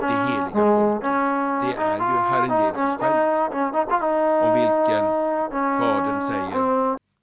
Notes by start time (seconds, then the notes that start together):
0.00 C#4
0.53 G#3
1.01 C#4
1.76 D#4
1.99 F4
2.48 D#4
2.74 C#4
3.00 D#4
3.51 C#4
3.73 D#4
3.90 F4
4.00 D#4
5.50 C#4
6.52 C4